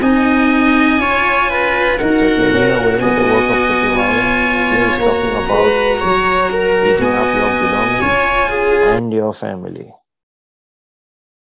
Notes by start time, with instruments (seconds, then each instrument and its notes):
0.00 tuba C4, cello D#4, viola D#5, oboe G#5
0.98 tuba C#4, cello F4, viola C#5
1.49 viola B4
1.97 tuba D#4, cello F#4, viola A#4, oboe F#5
2.51 tuba C#4
2.99 tuba B3, viola D#5, oboe G#5
3.96 cello F4, viola C#5
4.98 tuba A#3, cello F#4, oboe A#5
5.48 tuba G#3, viola B4
6.00 tuba F#3, viola C#5
6.52 viola A#4
6.99 tuba B3, viola D#5, oboe G#5
8.00 tuba C#4, cello F4, viola C#5
8.48 viola G#4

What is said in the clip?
So it's again, in a way, the work of the devourer. Here he's talking about eating up your belongings and your family.